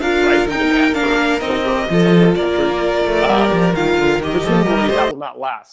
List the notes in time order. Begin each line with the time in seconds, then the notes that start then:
0.00 D4 F4 A#4 F5
0.48 D#4 G5
0.93 A#3 D4 F5
1.39 C4 D#4 D#5
1.65 G4
1.89 F3 F4 A4
2.35 A#3 A#4 D5
3.05 A3
3.25 G3 G4
3.52 F3
3.73 D#3 F4 F5
3.97 D3
4.18 D#3 G4 D#5
4.43 F3 A4
4.65 G3 A#4
4.88 A3 C5